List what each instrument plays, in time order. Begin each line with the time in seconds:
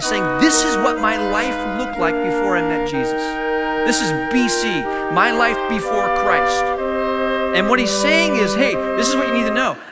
0.00 bassoon B3, clarinet D#4, oboe F#4, flute D#5
0.51 bassoon A#3
0.95 bassoon G#3, oboe B4, flute F5
1.93 bassoon A#3, clarinet D4, oboe A#4
2.90 bassoon D#3, clarinet D#4, flute G5
4.33 clarinet F4
4.82 bassoon D#4, clarinet G4
5.32 oboe C5
5.80 bassoon B3, oboe D5, flute F5
6.76 bassoon C4, oboe C5, flute D#5
7.74 bassoon G3, oboe B4, flute D5
8.70 bassoon C4, oboe C5, flute D#5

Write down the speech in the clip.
saying, This is what my life looked like before I met Jesus. This is BC, my life before Christ. And what he's saying is, hey, this is what you need to know.